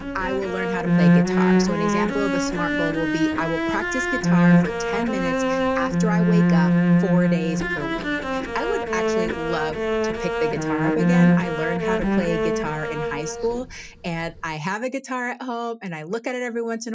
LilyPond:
\new Staff \with { instrumentName = "cello" } { \time 4/4 \tempo 4 = 142 cis'8 c'8 ais4 f4 fis4 | gis4 cis'4 d'4 dis'4 | e'4 f'4 f4 ais4 | c'2 f2~ |
f2 f'8 e'8 d'8 c'8 | ais4 a4 ais4 a4 | ais4 dis4 f4 ais4 | a8 g8 a4 ais2 | }